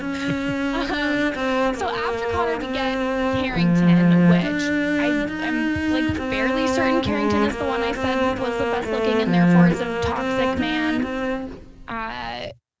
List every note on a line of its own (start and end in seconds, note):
0.00 0.88 C#4
0.90 1.34 D4
1.35 1.74 C4
1.74 2.61 A#3
2.61 3.49 C4
3.55 4.41 F3
4.41 5.28 D4
5.28 6.16 D#4
6.18 7.05 C4
7.05 7.50 G#3
7.51 7.95 A#3
7.95 8.37 C4
8.37 8.81 A#3
8.84 9.26 A3
9.26 9.71 F3
9.73 10.16 A#3
10.16 10.57 C4
10.57 11.01 D#4
11.03 11.47 C4